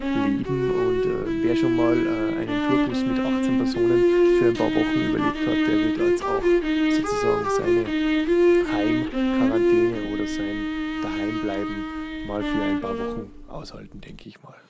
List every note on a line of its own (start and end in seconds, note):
0.00 0.41 C#4
0.45 1.25 F#4
1.25 2.47 E4
2.47 2.89 D4
2.90 3.73 C4
3.74 4.55 F4
4.55 5.17 D#4
5.17 5.34 D4
5.34 5.96 D#4
5.98 6.19 F4
6.21 6.41 G4
6.41 6.62 F4
6.62 7.03 D#4
7.03 7.44 G#4
7.44 7.63 G4
7.63 7.84 F4
7.86 8.26 D#4
8.26 8.64 F4
8.64 9.06 D#4
9.12 9.51 C4
9.51 9.92 F4
9.93 12.40 D#4
12.40 12.81 D4
12.81 13.23 A#3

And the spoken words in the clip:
leben. Und äh, wer schon mal äh, einen Tourbus mit 18 Personen für ein paar Wochen überlebt hat, der wird als auch sozusagen seine Heimquarantäne oder sein Daheimbleiben mal für ein paar Wochen aushalten, denke ich mal.